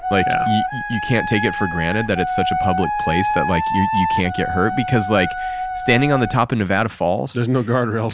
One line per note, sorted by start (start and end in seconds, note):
0.00 0.67 F#5
0.67 2.08 G#5
2.12 2.81 F#5
2.81 3.50 G#5
3.50 4.21 A5
4.22 6.33 F#5